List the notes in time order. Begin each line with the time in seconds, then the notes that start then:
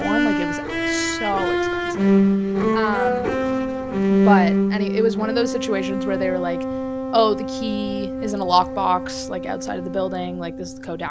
0.00 D4
0.69 E4
1.35 F4
1.95 G3
2.61 A3
2.93 B3
3.27 C4
3.91 G3
5.21 C4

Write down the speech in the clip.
one, like it was so expensive. Um, but any it was one of those situations where they were like, oh, the key is in a lockbox, like outside of the building, like this is the code to